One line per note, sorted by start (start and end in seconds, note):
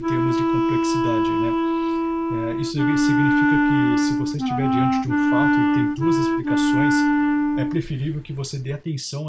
0.00 2.75 E4
2.75 4.36 D4
4.37 4.47 C4
4.47 4.58 B3
4.58 5.05 C4
5.06 5.96 D4
5.96 6.42 E4
6.42 7.80 D4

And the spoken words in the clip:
termos de complexidade. Né. É, isso significa que se você estiver diante de um fato e tem duas explicações, é preferível que você dê atenção